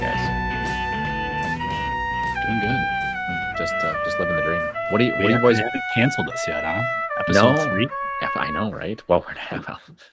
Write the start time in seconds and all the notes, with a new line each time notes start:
0.00 A5
1.59 A#5
2.35 G5
3.14 F#5
3.54 E5
3.93 D5
4.74 E5
5.49 F#5
6.30 E5
7.09 D5
7.89 C#5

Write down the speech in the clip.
guys? Doing good. Just, uh, just living the dream. What do you, what We do you haven't- boys? haven't canceled us yet, huh? Episode No. three. Yeah, I know, right? Well, we're well,